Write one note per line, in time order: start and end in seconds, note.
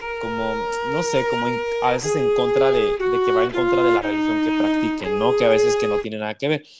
0.00 2.00 A#4
2.02 3.00 G#4
3.00 3.50 F#4
3.54 4.01 F4
4.01 5.01 D#4
5.04 6.04 G#4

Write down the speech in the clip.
como no sé, como a veces en contra de, de, que va en contra de la religión que practiquen, ¿no? Que a veces que no tiene nada que ver.